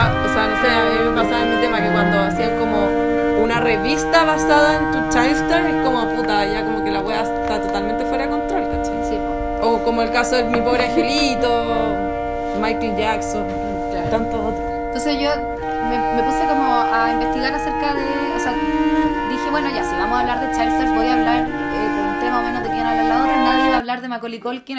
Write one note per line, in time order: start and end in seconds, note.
0.00 0.58 C4
0.00 2.34 D#4
0.00 1.17 G4
0.00 1.17 D#5
0.58 1.17 A#3
1.18 1.77 G#3
1.18 1.75 C5
1.18 3.53 F5
1.75 2.36 F3
1.75 2.34 G#4
2.35 3.53 A#3
2.35 3.51 D4
2.35 23.24 A#4
3.51 7.07 D#3
3.51 7.04 D#4
3.51 7.05 G5
7.05 15.60 A#3
7.05 15.58 D4
7.05 15.58 F5
15.60 17.95 D#4
15.60 17.96 D#4
15.60 17.35 G5
17.35 17.93 G#5
17.93 20.29 D4
17.93 18.51 F4
17.93 19.70 A#5
18.51 19.10 D#4
19.10 20.28 F4
19.72 20.30 G#5
20.29 21.46 D#4
20.29 21.45 D#4
20.29 21.48 G5
21.45 22.63 D4
21.45 22.65 F4
21.45 22.64 G#5
22.64 23.80 D#4
22.64 23.80 G5
23.24 23.80 C5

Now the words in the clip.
o sea, no sé, a mí me pasaba en mi tema que cuando hacían como una revista basada en tu child star, es como, puta, ya como que la wea está totalmente fuera de control, ¿cachai? sí, po. O como el caso de Mi Pobre Angelito, Michael Jackson, Claro. tantos otros. Entonces yo me, me puse como a investigar acerca de, o sea, dije, bueno, ya, si vamos a hablar de Child Stars, voy a hablar, eh, pregunté más o menos de quién habla la otra, nadie iba a hablar de Macaulay Culkin,